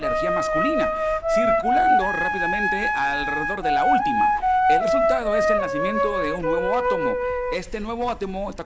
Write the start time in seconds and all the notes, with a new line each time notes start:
0.00 D#5
1.22 E5
1.62 F#5
1.99 G#5
3.60 F#5
3.99 G#5
4.40 F#5
4.79 E5
5.22 D#5
5.59 C#5
6.41 B4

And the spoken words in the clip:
la energía masculina, circulando rápidamente alrededor de la última. El resultado es el nacimiento de un nuevo átomo. Este nuevo átomo está